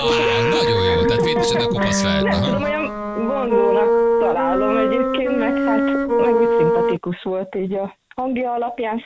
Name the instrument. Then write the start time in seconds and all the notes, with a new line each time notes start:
bassoon
0.01 A#3
1.74 G3
2.61 G#3
3.48 A#3
4.34 C4
5.24 C#4
6.08 A#3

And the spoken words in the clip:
Wow, nagyon jó, tehát fétised a kopasz fel. Nem Aha. tudom, olyan vonzónak találom egyébként, meg hát meg úgy szimpatikus volt így a hangja alapján,